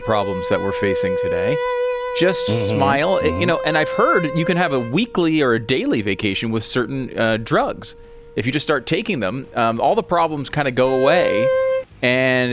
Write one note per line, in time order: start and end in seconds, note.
0.00 2.95 B4
2.98 4.92 C5
4.92 10.82 A#4
10.85 11.83 C5